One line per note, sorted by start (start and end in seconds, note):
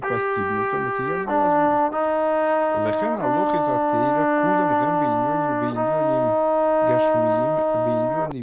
0.03 1.28 G4
1.28 1.91 D4
1.91 3.19 D#4
3.20 5.74 D4
5.74 8.30 D#4